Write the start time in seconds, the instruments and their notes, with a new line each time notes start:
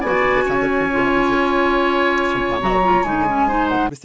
0.00 bassoon B3, clarinet F#4, oboe D5, flute G#5
0.44 bassoon C#4, oboe C#5
0.91 clarinet F4
2.60 bassoon F#3, clarinet F#4, flute A#5
2.83 clarinet F4
3.03 bassoon G#3, clarinet D#4, flute G#5
3.27 clarinet C#4
3.47 clarinet D#4, oboe C5
3.68 flute F#5